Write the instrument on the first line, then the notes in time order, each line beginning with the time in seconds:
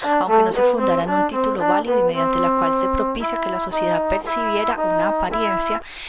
trombone
0.03 D4
0.27 A3
0.55 B3
0.77 C4
1.07 D4
1.32 C4
1.59 D4
1.87 B3
2.13 C4
3.19 E4
3.71 D#4
4.26 E4
4.76 D#4
5.31 E4